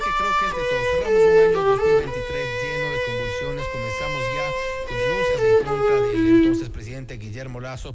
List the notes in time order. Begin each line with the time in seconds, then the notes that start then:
0.00 D5
0.52 B4
1.04 A4
1.54 G4
1.78 A4
2.07 B4
3.58 C5
4.87 B4
5.38 A4
5.65 G#4
6.13 E4